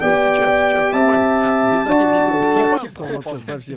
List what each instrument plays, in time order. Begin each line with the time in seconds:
0.00 tuba B3, trombone G4, horn D5, trumpet G5
0.92 tuba C4, horn E5, trumpet A5
1.86 tuba D4, trombone F#4, horn D5
2.32 horn A4